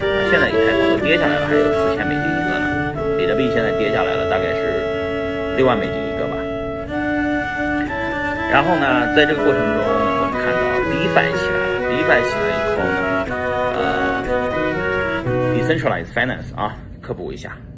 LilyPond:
<<
  \new Staff \with { instrumentName = "clarinet" } { \time 4/4 \tempo 4 = 122 d''4 cis''4 d''4 e''4 | fis''2 e''2~ | e''1~ | e''2 fis''2 |
a''4. g''8 fis''4 e''4~ | e''4 dis''4 cis''2 | dis''4 e''4 fis''8 e''8 dis''4 | fis''4 dis''4 cis''4 b'4 | }
  \new Staff \with { instrumentName = "trumpet" } { \time 4/4 ais'4 a'2.~ | a'1~ | a'1~ | a'1~ |
a'2. b'4 | cis''4 b'2 ais'4 | b'2 ais'4 fis'4~ | fis'4. b'8 ais'4 fis'4 | }
  \new Staff \with { instrumentName = "cello" } { \time 4/4 g'8 f'8 e'4 d'4. cis'8 | d'2 cis'2~ | cis'1~ | cis'2 d'2 |
e'8 d'8 e'4 d'2 | cis'4 fis'4 gis'4 fis'4~ | fis'4 gis'4 cis'4 b4 | cis'4 b8 fis'4 e'8 dis'4 | }
  \new Staff \with { instrumentName = "tuba" } { \time 4/4 g4 a8 g8 fis8 d8 a4 | d8 e8 fis8 d8 a2~ | a1~ | a2 d'2 |
cis'2 d'4 gis4 | ais4 b4 e4 fis4 | b8 ais8 gis4 fis4 b4 | ais4 b8 dis8 fis4 b,4 | }
>>